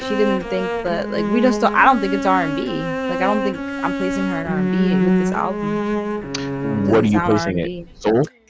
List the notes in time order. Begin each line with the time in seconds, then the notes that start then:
0.00 C4
0.41 A#3
0.88 G#3
1.77 C#4
2.66 C4
3.55 C#4
4.47 F#3
5.32 G#3
6.22 C#3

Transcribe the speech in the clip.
she didn't think that like we just don't, I don't think it's R and B. Like I don't think I'm placing her in R and B with this album. what are you placing R&B. it? Soul?